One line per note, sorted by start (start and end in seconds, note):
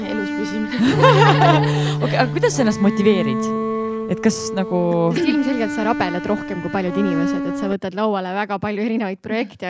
0.00 0.86 D4
0.87 2.58 D3
2.58 5.15 A3
5.16 6.86 D4
6.86 7.72 C#4